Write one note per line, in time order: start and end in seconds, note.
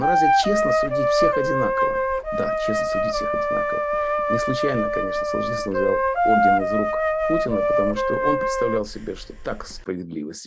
0.00 0.43 G5
0.43 0.88 D#5
0.90 1.32 D5
1.32 2.21 C5
2.23 3.12 D#5
3.12 5.69 D5
5.73 6.14 C5
6.14 6.59 F5
6.59 7.48 D#5
7.49 7.94 D5
7.95 8.84 C5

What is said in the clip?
Но разве честно судить всех одинаково? Да, честно судить всех одинаково. Не случайно, конечно, Солженицын взял орден из рук Путина, потому что он представлял себе, что так справедливость.